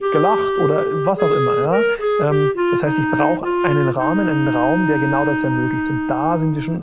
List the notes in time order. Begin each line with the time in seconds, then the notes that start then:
0.00 G4
1.15 G#4
1.69 A#4
1.98 G#4
2.28 G4
2.54 F4
2.82 D#4
3.42 F4
3.95 D#4